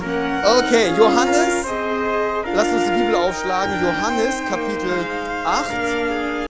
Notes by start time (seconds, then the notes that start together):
0.00 A#3 C#4 A#4
0.06 F#5
0.41 C4 D#4
0.82 C#4 F4 G#4 F5
1.25 A#4
1.63 C4 G#4 C5 D#5
2.43 D4 F4 A#4 F5
3.23 D#4 G5
3.69 D4
4.08 C4 C5
4.48 A#3
4.86 G#3 F5
5.69 A#3 D4 A#4
6.09 G#4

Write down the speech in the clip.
Okay, Johannes, lass uns die Bibel aufschlagen. Johannes Kapitel 8